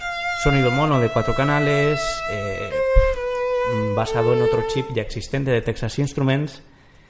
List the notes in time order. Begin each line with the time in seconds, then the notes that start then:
0.00 F5
0.92 E5
2.70 C5
3.15 B4
4.04 A4